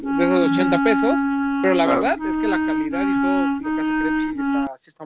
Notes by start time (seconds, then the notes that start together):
0.00 C#4
2.16 D#4
2.88 C#4
3.60 D#4
4.33 C#4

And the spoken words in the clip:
de esos 80 pesos, pero la Claro. verdad es que la calidad y todo lo que hace Crepe sí está, sí está